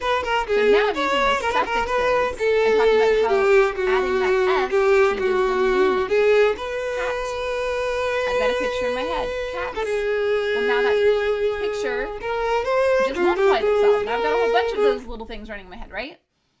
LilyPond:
\new Staff \with { instrumentName = "violin" } { \time 4/4 \tempo 4 = 128 b'8 ais'8 gis'4 cis''4 ais'16 b'16 ais'8 | b'4 a'2 g'4 | fis'2 g'4 fis'4~ | fis'4 gis'4 b'2~ |
b'1~ | b'8. a'16 gis'2.~ | gis'2 ais'4 c''4 | f'8 g'8 gis'4 ais'4. gis'8 | }